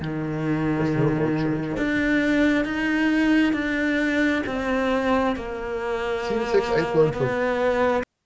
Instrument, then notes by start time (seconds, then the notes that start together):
cello
0.00 D#3
1.76 D4
2.64 D#4
3.53 D4
4.46 C4
5.36 A#3
7.13 B3